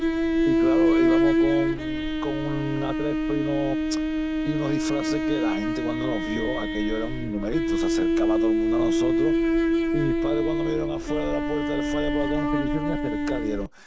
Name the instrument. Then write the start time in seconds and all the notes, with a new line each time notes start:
viola
0.00 E4
1.77 D#4
7.51 E4
11.06 D4